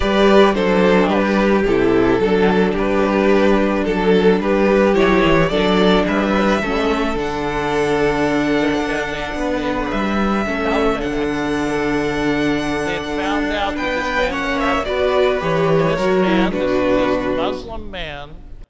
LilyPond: <<
  \new Staff \with { instrumentName = "violin" } { \time 4/4 \tempo 4 = 109 d''4 c''4 b'4 a'4~ | a'4 b'2 a'4 | b'4 cis''4 d''4 e''4~ | e''4 fis''2.~ |
fis''2 e''2 | fis''1~ | fis''4 g''4 fis''8 e''8 d''4 | cis''2 b'2 | }
  \new Staff \with { instrumentName = "violin" } { \time 4/4 b'4 a'4 g'2 | a'4 g'2 a'4 | g'2 a'4 b'4 | a'1~ |
a'4 b'2 a'4~ | a'1~ | a'4 b'4 cis''4 b'4~ | b'4 ais'4 fis'2 | }
  \new Staff \with { instrumentName = "viola" } { \time 4/4 g'4 d'2 e'4 | d'1~ | d'4 e'4 d'2 | cis'4 d'2.~ |
d'2. cis'4 | d'1~ | d'2 cis'4 fis'4 | g'4 fis'8 e'8 d'2 | }
  \new Staff \with { instrumentName = "cello" } { \time 4/4 g4 fis4 g4 c4 | fis4 g2 fis4 | g4 fis8 e8 fis4 g4 | a4 d2. |
d'4 b4 g4 a4 | d1 | d'4 b4 ais4 b4 | e4 fis4 b,2 | }
>>